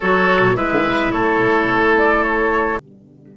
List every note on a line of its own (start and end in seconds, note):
0.00 0.56 F#3
0.00 0.54 F#4
0.00 0.56 A4
0.00 0.56 C#5
0.54 1.12 G#3
0.54 2.79 E4
0.54 1.12 B4
0.54 1.11 E5
1.11 2.79 A3
1.11 2.79 A4
1.11 1.95 C#5
1.97 2.23 D5
2.23 2.79 C#5